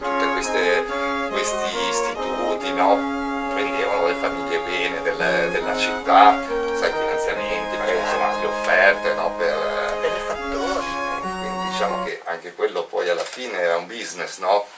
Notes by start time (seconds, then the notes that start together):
0.00 C#4 F4 G#4 C#5
0.39 C4 D#4 G#5
0.67 G#4
0.87 C#4 C#5 F5
1.29 G#3 C5 D#5
1.51 F#4
1.72 A#3 F4 A#4 C#5
2.12 C4 D#4 G#4 D#5
2.57 C#4 F5
3.45 C#3
5.18 F3 G#5
5.59 C4 D#4 F#5
6.02 C#4 F5
6.47 A#3 A#4 G5
6.92 D#3 D#4
7.34 G#3 C5 G#5
9.47 G#4 D#5
10.34 C#4 C#5 F5
10.57 F#4 F#5
10.77 C#3 F4 G#5
11.21 F#3 F#4 A#5
11.87 F4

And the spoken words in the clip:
tutti questi istituti no, prendevano le famiglie bene del- della città, sai, finanziamenti, magari Certo. insomma le offerte no, per... eh, benefattori. Eh, quindi diciamo che anche quello poi alla fine era un business, no?